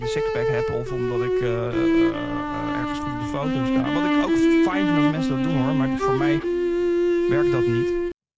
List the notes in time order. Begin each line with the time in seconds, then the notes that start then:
0.01 A4
0.86 F#4
1.72 E4
2.13 D4
3.41 C4
3.84 D4
4.27 E4
4.72 D4
5.14 C4
5.99 G4
6.18 E4
6.42 F4